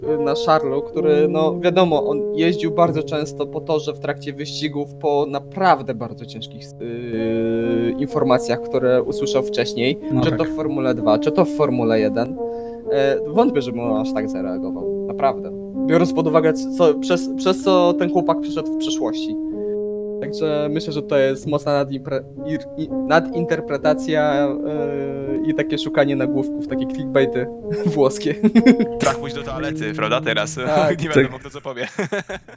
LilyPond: \new Staff \with { instrumentName = "tuba" } { \time 4/4 \tempo 4 = 63 ais4 f4 gis4 cis4~ | cis2.~ cis8 cis'8 | c'8 ais4 gis4 dis'4 d'8~ | d'8 c'8 ais8 a8 b8 c'4 g8~ |
g8 c'2 d'4 dis'8~ | dis'8 gis2 cis4 cis'8 | c'8 ais8 c'8 d'8 ais8 dis'4 d'8 | c'8 ais8 gis4 ais4 dis4 | }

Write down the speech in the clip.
na Charlu, który, no wiadomo, on jeździł bardzo często po torze w trakcie wyścigów po naprawdę bardzo ciężkich yy, informacjach, które usłyszał wcześniej, No czy tak. to w Formule 2, czy to w Formule 1. E, wątpię, żeby on aż tak zareagował. Naprawdę. Biorąc pod uwagę, co, przez, przez co ten chłopak przeszedł w przeszłości. Także myślę, że to jest mocna nadimpre- ir- i- nadinterpretacja yy, i takie szukanie nagłówków, takie clickbaity włoskie. Trach pójść do toalety, prawda, teraz? Tak, nie tak. wiadomo, kto co powie.